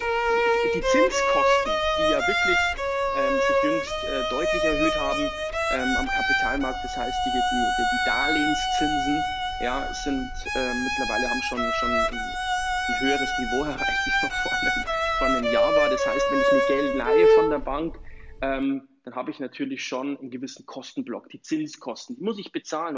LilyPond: \new Staff \with { instrumentName = "violin" } { \time 4/4 \tempo 4 = 109 ais'4. c''8 cis''4 dis''4 | f''4 cis''2 dis''4~ | dis''2 e''8 fis''8 g''4 | fis''1~ |
fis''2. gis''4~ | gis''4 e''4 fis''2~ | fis''4 g''4 fis''4 e''4 | d''4 cis''2 a'4 | }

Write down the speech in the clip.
die Zinskosten, die ja wirklich ähm, sich jüngst äh, deutlich erhöht haben ähm, am Kapitalmarkt. Das heißt, die, die, die Darlehenszinsen ja, sind äh, mittlerweile haben schon, schon ein, ein höheres Niveau erreicht, wie es noch vor einem, vor einem Jahr war. Das heißt, wenn ich mir Geld leihe von der Bank, ähm, dann habe ich natürlich schon einen gewissen Kostenblock, die Zinskosten, die muss ich bezahlen.